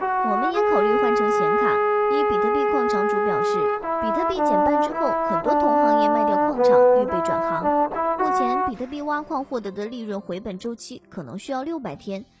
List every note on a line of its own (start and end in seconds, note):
0.00 0.54 F#4
0.54 3.81 G#4
3.83 4.36 E4
4.36 4.90 D4
4.90 5.44 E4
5.44 6.53 D4
6.56 7.07 B3
7.07 7.61 E4
7.61 7.89 D4
7.95 8.18 E4
8.18 8.73 F#4